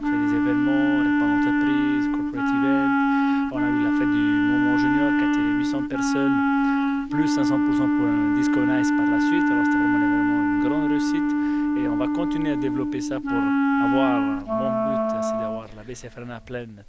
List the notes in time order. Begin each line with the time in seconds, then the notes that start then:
0.00 D4
2.33 C#4
3.53 D4
5.89 C#4
7.07 D4
13.23 C#4
14.45 A3